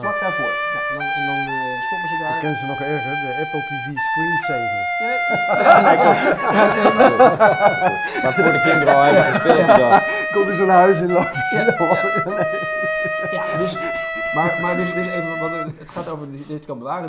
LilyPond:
\new Staff \with { instrumentName = "trumpet" } { \time 4/4 \tempo 4 = 122 d''2 g''4 a''4~ | a''4 g''2. | a''4 f''2.~ | f''4 cis''2 fis''4 |
gis''8 fis''8 f''4 fis''4 dis''4~ | dis''2~ dis''8 e''8 fis''4 | e''4 dis''2. | e''1 | }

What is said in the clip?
vlak daarvoor. Ja, en dan, en dan eh, stoppen ze Ik daar. ken ze nog erger, de Apple TV screensaver. Ja, nee, Maar voor de kinderen al hebben gespeeld dag. Kom je zo'n huis in lopen, Ja, ja. ja, nee. Ja, dus, maar, maar dus, dus even, want het gaat over dat je dit kan bewaren.